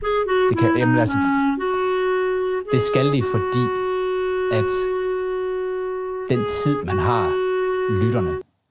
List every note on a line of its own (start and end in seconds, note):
0.01 0.25 G#4
0.25 0.52 F#4
0.53 0.78 E4
0.78 1.05 D#4
1.05 1.57 C#4
1.57 2.62 F#4
2.64 3.17 G#4
3.17 6.31 F#4
6.31 6.83 G#4
6.86 8.41 F#4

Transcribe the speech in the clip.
det kan Jamen altså, det skal de, fordi at den tid, man har lytterne,